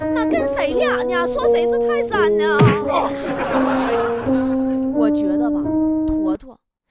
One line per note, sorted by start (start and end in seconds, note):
0.00 0.33 D#4
0.38 0.70 C#4
0.70 1.40 B3
1.40 2.11 A#3
2.12 2.81 G#3
2.81 3.52 C#4
3.53 3.87 C4
3.87 4.23 A#3
4.25 4.93 C4
4.93 5.63 D4
5.64 6.35 D#4